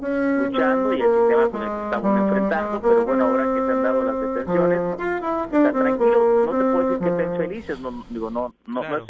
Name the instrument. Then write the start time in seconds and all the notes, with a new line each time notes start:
bassoon
0.00 C#4
0.52 C4
0.98 A#3
1.52 G#3
2.01 G3
2.53 G#3
2.82 A#3
3.05 C4
4.46 F3
4.98 F4
5.21 E4
5.51 D4
5.72 C4
5.97 A#3
6.49 C4
6.99 F3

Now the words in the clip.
luchando y el sistema con el que se estaban enfrentando, pero bueno, ahora que se han dado las detenciones, están tranquilos, no te puedo decir que estén felices, no digo no no, no es